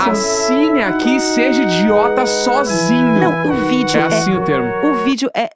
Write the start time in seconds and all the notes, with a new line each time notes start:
0.00 C#4 E4 A4 E5
0.83 D#4 F#4 F#5
1.05 D#4
1.88 G#3 B4
2.65 E3 E4 G#5
3.48 D#3 F#4 F#5
3.91 E3
4.33 F#3 A#4 C#5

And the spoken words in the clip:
Assine aqui seja idiota sozinho. Não, o vídeo é é assim o termo. O vídeo é.